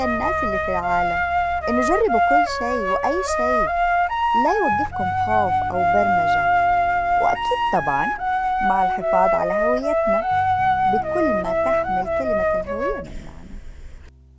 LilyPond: \new Staff \with { instrumentName = "flute" } { \time 4/4 \tempo 4 = 147 dis''2 f''2 | dis''4 f''4 cis''2 | dis''4 f''4 ais''4 gis''4 | fis''2 f''2~ |
f''2 ais''4 gis''4 | fis''2 e''4 dis''4 | e''4 fis''2 dis''4 | e''4 fis''8 e''8 dis''4 cis''4 | }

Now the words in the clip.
الناس اللي في العالم إنه جربوا كل شيء وأي شيء. لا يوقفكم خوف أو برمجة. وأكيد طبعا مع الحفاظ على هويتنا بكل ما تحمل كلمة الهوية من معنى.